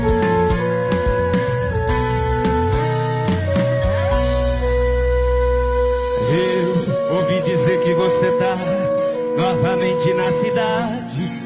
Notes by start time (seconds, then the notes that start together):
0.02 A4
0.57 B4
1.71 A4
3.44 C#5
4.59 B4
6.87 C#5
7.42 B4
8.58 C#5
9.13 B4